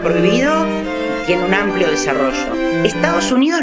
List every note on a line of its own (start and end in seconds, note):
0.00 0.42 F3
0.00 0.41 F4
0.00 0.43 G#4
0.00 0.42 D5
0.42 0.85 G3
0.42 1.25 D#4
0.42 0.83 A#4
0.42 0.84 D#5
0.83 1.24 A3
0.83 1.24 C5
0.83 1.67 F5
1.24 1.64 A#3
1.24 2.08 D4
1.24 1.45 A#4
1.47 1.66 G#4
1.64 2.05 B3
1.64 2.49 G4
1.64 2.09 G5
2.09 2.30 C4
2.09 2.71 C4
2.09 2.29 E5
2.29 2.48 D4
2.29 2.50 F5
2.48 2.89 E4
2.48 2.90 C5
2.48 3.32 G5
2.71 2.92 E3
2.90 3.12 F3
2.90 3.32 D4
2.90 3.31 B4
3.12 3.32 G3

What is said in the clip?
prohibido, tiene un amplio desarrollo. Estados Unidos